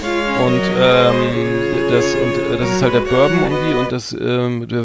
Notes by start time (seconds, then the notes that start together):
0.00 G#3 F4 C#5 F5
0.26 C#4
0.45 F#3 A#4 D#5
0.79 A#4
0.86 G#3 G#4 C5
1.10 F#4
1.30 C#3 F4 G#4 C#5
2.59 F#3 F#4 A#4
2.84 G#3 B4
3.04 A#3 C#5 F#5
3.26 F#3
3.47 B3 B4 D#5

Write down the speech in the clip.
Und ähm, das und äh, das ist halt der Bourbon irgendwie und das ähm, der